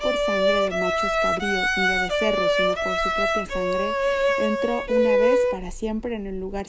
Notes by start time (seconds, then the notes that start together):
0.00 D5
0.70 E5
1.39 F#5
2.09 D5
2.75 E5
3.49 C#5
4.87 B4